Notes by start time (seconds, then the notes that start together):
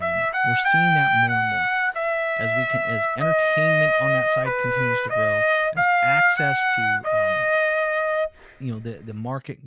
0.00 E5
0.33 F#5
0.64 G5
1.28 F#5
1.94 E5
3.20 D#5
4.44 B4
5.09 D#5
5.76 F5
6.36 F#5
7.03 D#5